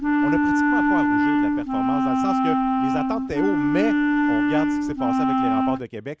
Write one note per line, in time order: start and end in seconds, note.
0.00 1.64 D4
1.64 3.28 C4
3.33 4.95 D4
4.95 5.78 C4